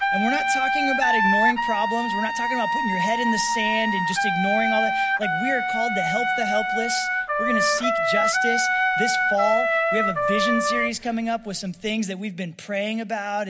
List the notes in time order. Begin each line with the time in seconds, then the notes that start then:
0.00 G5
1.00 A5
1.55 A#5
4.15 G5
5.21 F#5
7.27 D5
7.82 E5
8.33 F#5
9.37 E5
10.14 D5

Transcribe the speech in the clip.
And we're not talking about ignoring problems. We're not talking about putting your head in the sand and just ignoring all that. Like we are called to help the helpless. We're going to seek justice this fall. We have a vision series coming up with some things that we've been praying about